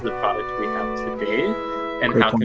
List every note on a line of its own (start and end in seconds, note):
0.00 0.59 B3
0.00 1.18 F#4
0.00 2.35 B4
0.00 1.16 D5
0.59 1.17 A3
1.16 2.35 G#3
1.16 2.35 E4
1.16 2.34 E5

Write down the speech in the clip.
to the product we have today and Great how point.